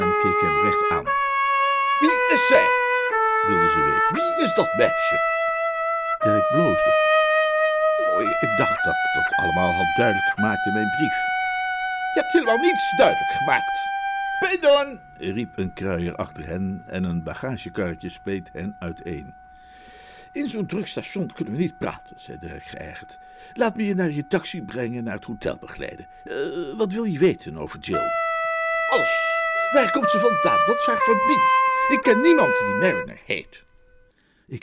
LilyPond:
\new Staff \with { instrumentName = "trumpet" } { \time 4/4 \tempo 4 = 58 gis'4 cis''4 b'4 a'4 | e''2 dis''2 | e''8 fis''8 g''4 fis''2 | g''2 fis''2~ |
fis''1~ | fis''1~ | fis''2. e''4~ | e''4 d''4 c''4 b'4 | }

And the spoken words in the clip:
en keek hem recht aan. Wie is zij? wilde ze weten. Wie is dat meisje? Dirk bloosde. Oh, ik, ik dacht dat ik dat allemaal had duidelijk gemaakt in mijn brief. Je hebt helemaal niets duidelijk gemaakt. Pardon, riep een kruier achter hen en een bagagekarretje spleet hen uiteen. In zo'n druk station kunnen we niet praten, zei Dirk geërgerd. Laat me je naar je taxi brengen naar het hotel begeleiden. Uh, wat wil je weten over Jill? Alles. Waar komt ze vandaan? Wat is haar familie? Ik ken niemand die Mariner heet. Ik